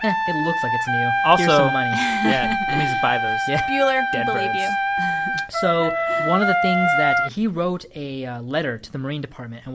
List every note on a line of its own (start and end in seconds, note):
0.00 0.87 A5
0.87 5.50 G5
5.53 6.41 E5
6.41 7.29 F5